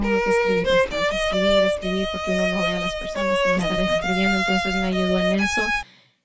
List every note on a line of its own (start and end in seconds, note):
0.02 0.64 A#4
0.64 0.86 C5
0.91 1.11 D5
1.11 1.32 D#5
1.32 1.77 D5
1.82 3.15 D#5
3.15 3.60 C#5
3.60 4.01 D#5
4.01 4.91 F5
4.92 5.37 D#5
5.38 5.83 G#5